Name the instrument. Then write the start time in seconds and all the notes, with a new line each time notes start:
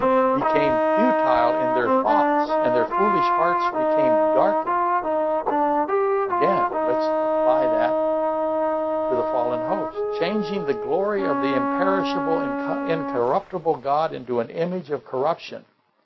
trombone
0.00 C4
0.43 D#4
1.84 C4
2.07 D4
2.48 D#4
2.90 F4
3.73 D#4
4.66 F4
5.03 D#4
5.49 D4
5.88 G4
6.29 F4
6.72 D#4
9.93 G#4
11.17 C#4